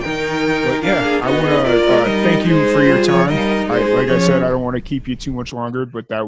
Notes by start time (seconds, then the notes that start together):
0.00 D#3 D#4 A#4 G5
0.82 A#3 D4 F5
1.02 G#4
1.22 B3 D#4 F#4 D#5
1.44 G#4
1.63 A#3 F4 A#4 D5
1.86 G#3
2.04 G3 D#4 D#5
2.45 G#3 G#4 C5
2.84 G3 F4
3.07 F3 C#5
3.27 G3 D#4 A#4 D#5
3.66 G#3 G#4 C5
4.07 F3 C#4 C#5